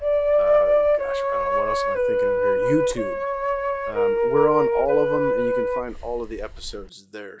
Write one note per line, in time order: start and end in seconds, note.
0.00 0.98 D5
0.98 1.95 C#5
1.95 2.93 B4
2.96 3.93 C#5
3.93 4.87 A#4
4.87 5.85 B4